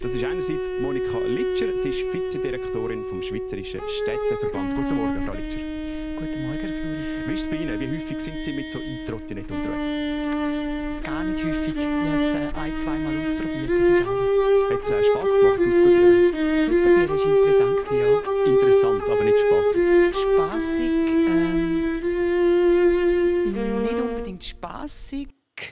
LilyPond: \new Staff \with { instrumentName = "viola" } { \time 4/4 \tempo 4 = 79 fis'1~ | fis'4 gis'4 cis'4 dis'4~ | dis'1~ | dis'8 d'2 dis'4 d'8~ |
d'8 dis'4. f'8 g'4 gis'8 | g'8 f'4 dis'8 f'8 g'4 gis'8 | g'4 gis'4 f'8 g'8 e'4~ | e'4 f'2 ais4 | }